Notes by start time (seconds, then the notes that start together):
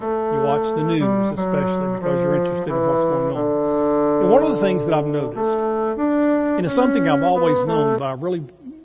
0.00 A3
0.98 G3
1.36 F#3
2.00 F3
2.67 E3
3.32 D3
5.35 A3
5.95 D4
6.65 C#4
7.34 B3
7.65 A3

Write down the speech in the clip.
You watch the news, especially because you're interested in what's going on. And one of the things that I've noticed, and it's something I've always known, but I really,